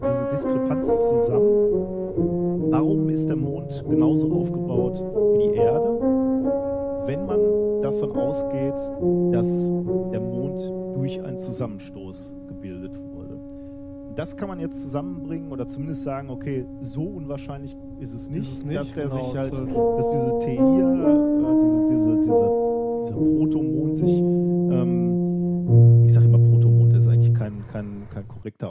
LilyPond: \new Staff \with { instrumentName = "tuba" } { \time 4/4 \tempo 4 = 70 cis'8 c'8 ais8 gis8 fis8 f8 dis4 | cis8 dis8 f8 fis8 gis8 ais8 c'8 cis'8~ | cis'8 gis4 cis'4 f4 fis8~ | fis4. cis'2~ cis'8~ |
cis'1~ | cis'2. ais4 | c'8 d'8 dis'4 ais4 dis4 | f2 ais,2 | }